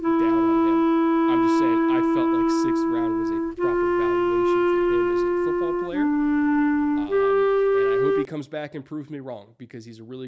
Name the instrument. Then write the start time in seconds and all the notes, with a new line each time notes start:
clarinet
0.00 E4
3.57 F4
5.90 D4
7.08 G4